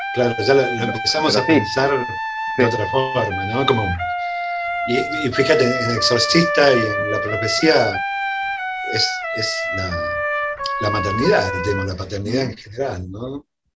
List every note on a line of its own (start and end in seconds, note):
0.00 1.32 G5
1.36 3.30 A5
3.30 3.96 G5
3.98 5.30 F5
5.31 5.96 E5
5.96 7.28 D5
7.28 7.60 E5
7.60 7.93 F#5
7.93 8.58 G5
8.58 9.23 F#5
9.23 9.89 E5
9.90 10.56 D5
10.58 11.23 C#5
11.23 11.89 B4